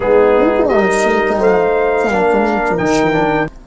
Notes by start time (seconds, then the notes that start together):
0.00 G#3 B3 D#4 G#4
0.67 G3 D#4 A#4 D#5
1.39 A3 C5 F5
2.08 A#3 D4 A#4
2.77 D#3 D#4 G5
3.12 D4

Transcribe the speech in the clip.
如果是一个在丰衣足食，